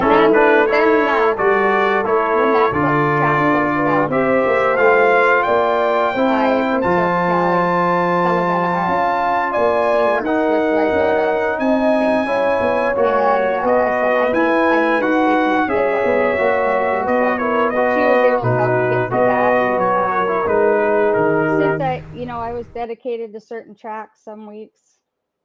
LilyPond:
<<
  \new Staff \with { instrumentName = "trumpet" } { \time 4/4 \tempo 4 = 88 a'8 b'8 cis''4 d''4 cis''4 | d''2 e''4 f''4 | g''2 a''2~ | a''2 gis''4 fis''4~ |
fis''4 gis''2 cis''4 | dis''4 gis''4 fis''4 e''4~ | e''4 dis''8 cis''8 dis''4 b'4 | dis''4 cis''4 b'4 ais'4 | }
  \new Staff \with { instrumentName = "horn" } { \time 4/4 e'4 a'2.~ | a'4. b'8 c''2 | d''4 c''2.~ | c''4 f''4 d''4 ais'4~ |
ais'4 dis''4 cis''2 | b'2. cis''4~ | cis''4 b'8 ais'8 b'4 fis'4 | b'4. ais'4 gis'4 g'8 | }
  \new Staff \with { instrumentName = "trombone" } { \time 4/4 cis'8 d'8 e'4 fis'4 e'4 | f'2 g'4 f'4~ | f'4 e'4 f'2~ | f'2. dis'4~ |
dis'2 e'4 fis'4~ | fis'4 e'4 fis'4 gis'4 | fis'4. e'8 fis'4 dis'4 | fis'4.~ fis'16 e'16 dis'2 | }
  \new Staff \with { instrumentName = "tuba" } { \time 4/4 a2 g4 a4 | d4 d'4 c'8 ais8 a4 | ais4 c'4 f2~ | f4 cis'4 ais4 dis'4 |
cis'4 c'4 cis'8 b8 ais4 | b4 e'4 dis'4 cis'8 b8 | ais4 b2 b,4 | b4 fis4 gis4 dis4 | }
>>